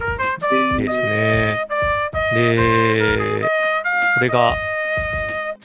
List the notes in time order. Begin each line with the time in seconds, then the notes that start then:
0.00 A#4
0.18 C5
0.41 D5
0.86 D#5
1.69 D5
2.13 D#5
2.56 C5
2.99 A#4
3.18 G#4
3.41 D#5
3.84 F5
4.28 D#5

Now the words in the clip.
です。ね。で、これが、